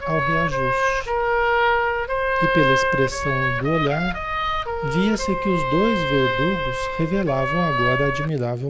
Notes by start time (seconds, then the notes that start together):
0.00 C#5
0.50 C5
1.06 A#4
2.08 C5
3.10 C#5
3.63 D#5
3.89 F5
4.14 D#5
4.66 A#4
5.18 C5
7.26 C#5